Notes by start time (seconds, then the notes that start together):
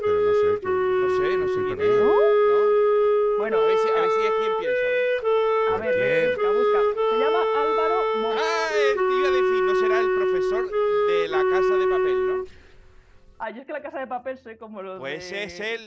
0.00 G#4
0.62 F#4
1.76 G#4
3.48 A4
4.63 B4
5.22 A4
5.83 B4
6.36 G#4
6.94 A4
8.70 G#4
8.95 F#4
10.68 G#4
11.29 F#4